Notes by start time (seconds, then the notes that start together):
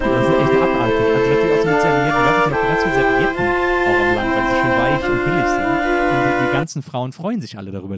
0.00 C4 E4 G4 C5
0.82 A3 A4
1.65 D4 F5
2.08 A#4 D5
2.50 E4 A4 C5 G5
2.89 G4
3.33 F4 A5
4.16 C4 E4 G5
5.01 D4 F4 F5
5.60 E4
5.80 F4 B4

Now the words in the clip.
Das ist echt abartig. Also natürlich auch so mit Servietten. Wir hatten zum Beispiel ganz viele Servietten auch am Land, weil die so schön weich und billig sind. Und die- ganzen Frauen freuen sich alle darüber.